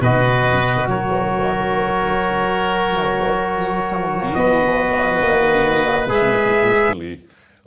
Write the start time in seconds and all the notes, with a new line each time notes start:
0.00 B2 F#4 B4 D#5
0.86 F#3 A#4 C#5
4.33 B3 B4 D#5
5.22 A#3
6.08 G#3 G#4 E5